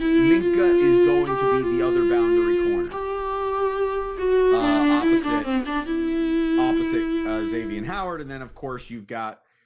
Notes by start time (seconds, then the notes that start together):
0.00 E4
0.41 F4
1.26 G4
1.62 F4
2.91 G4
4.18 F#4
4.60 D4
5.01 E4
5.23 D4
5.43 C4
5.65 D4
5.85 E4